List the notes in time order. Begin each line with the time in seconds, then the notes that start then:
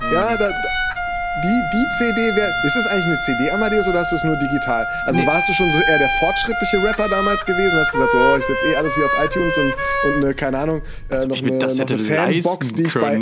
0.00 D#5
0.27 F5
0.48 F#5
0.95 F5
5.13 G5
6.50 F5
6.97 D#5
7.46 F5
7.93 A#4
8.38 C5
8.83 C#5
9.30 C5
9.76 C#5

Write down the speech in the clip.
Ja, da, da, die, die CD wäre. Ist es eigentlich eine CD, Amadeus, oder hast du es nur digital? Also Nee. warst du schon so eher der fortschrittliche Rapper damals gewesen? Hast gesagt, so, oh, ich setze eh alles hier auf iTunes und, und eine, keine Ahnung, äh, noch ich mir eine, das noch eine Fanbox, die ich können.